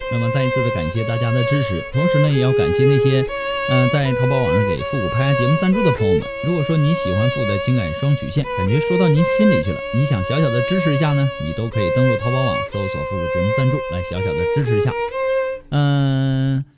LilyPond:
\new Staff \with { instrumentName = "violin" } { \time 4/4 \tempo 4 = 123 c''2 cis''2 | c''8. gis'2 cis''4~ cis''16~ | cis''16 b'4. cis''2 b'16~ | b'16 a'8 cis''2.~ cis''16~ |
cis''4~ cis''16 b'8 ais'4 c''4 cis''16~ | cis''1 | c''4 cis''4 c''2~ | c''4 ais'4 gis'8 ais'8 c''4 | }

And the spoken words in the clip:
那么再一次的感谢大家的支持，同时呢，也要感谢那些，嗯，在淘宝网上给复古拍下节目赞助的朋友们。如果说你喜欢复古的情感双曲线，感觉说到您心里去了，你想小小的支持一下呢，你都可以登录淘宝网搜索“复古节目赞助”来小小的支持一下。嗯。